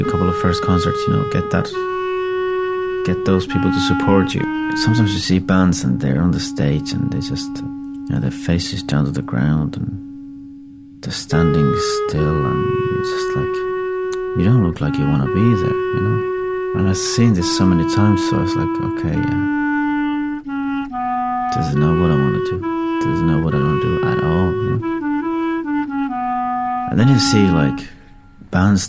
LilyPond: \new Staff \with { instrumentName = "clarinet" } { \time 4/4 \tempo 4 = 69 gis'2 fis'2 | cis'4 dis'4 cis'2~ | cis'1~ | cis'4 gis'4 fis'2~ |
fis'4 cis'8 fis'2~ fis'8 | e'2 d'4. cis'8 | b4 fis'4 e'4 fis'4~ | fis'8 e'16 d'16 e'8 d'16 cis'16 b4 cis'4 | }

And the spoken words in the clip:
a couple of first concerts. You know, get that, get those people to support you. Sometimes you see bands and they're on the stage and they just, you know, their faces down to the ground and they're standing still, and you're just like, you don't look like you want to be there, you know. And I've seen this so many times, so I was like, okay, yeah this is not what I want to do. This is not what I to do at all, you know. And then you see like bands